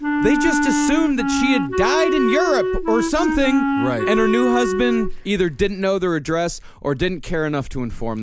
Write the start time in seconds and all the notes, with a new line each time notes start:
0.00 D4
1.14 C#4
1.69 F#4
2.81 E4
3.12 D#4
3.38 C#4
3.95 F#4